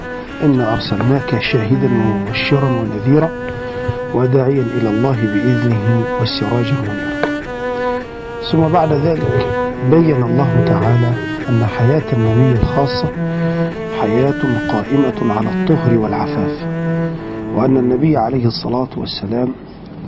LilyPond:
\new Staff \with { instrumentName = "cello" } { \time 4/4 \tempo 4 = 105 b8 cis'8 d'8 cis'8 b8 a8 g4 | c'4 b2. | cis'4 d'4 b4 cis'4 | d'4 b4 ais2 |
b4 b,4 e4 e'8 dis'8 | cis'8 b8 a4 b4 e4 | a4 d'4 a8 gis8 fis8 e8 | d4 e4 a,2 | }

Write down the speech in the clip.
إنا أرسلناك شاهدا ومبشرا ونذيرا وداعيا إلى الله بإذنه والسراجا منيرا ثم بعد ذلك بين الله تعالى أن حياة النبي الخاصة حياة قائمة على الطهر والعفاف وأن النبي عليه الصلاة والسلام